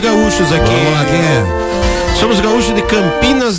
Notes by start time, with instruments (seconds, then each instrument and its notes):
0.00 bassoon D4, horn F4, violin D5, trumpet A5
0.51 bassoon A#3, trumpet G5
0.97 bassoon C4, horn E4, violin C5
1.26 bassoon A#3
1.44 bassoon A3, horn F4, trumpet A5
1.71 bassoon G3
1.97 bassoon F3
2.45 bassoon A#3, violin D5
2.91 horn E4, trumpet G5
3.14 horn D4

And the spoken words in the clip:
gaúchos aqui. Vamos lá, quem é? Somos gaúchos de Campinas